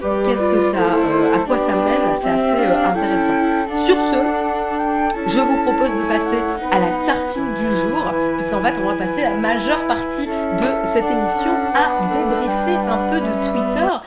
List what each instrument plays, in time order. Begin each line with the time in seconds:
0.00 bassoon G3, viola G4, flute B4 D5
0.39 viola F4
0.72 bassoon A3, viola E4, flute A4 C5
1.45 bassoon B3, viola D4, flute G4 D5
2.21 bassoon C4, viola C4, flute E5
2.56 viola D4, flute F5
2.93 bassoon C#4, viola E4, flute A4 G5
3.66 viola D4, bassoon D4, flute F#5
4.77 flute G5
5.13 bassoon C#4, viola E4, flute A5
5.84 bassoon A3, flute C#5 G#5
6.24 flute F#5
6.55 bassoon B3, viola D#4, flute B4
7.34 bassoon E3, viola E4, flute G#5
9.52 bassoon E4
10.25 bassoon C#4, flute A4 E5
10.99 viola D4, bassoon D4, flute F#5
11.34 bassoon C#4
11.72 bassoon B3, flute B4
12.08 bassoon A3
12.45 bassoon G3, flute G5
12.82 flute F#5
13.19 viola C#4, flute E5
13.54 viola B3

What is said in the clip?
qu'est-ce que ça, à quoi ça mène, c'est assez intéressant. Sur ce, je vous propose de passer à la tartine du jour, puisqu'en fait, on va passer la majeure partie de cette émission à débriefer un peu de Twitter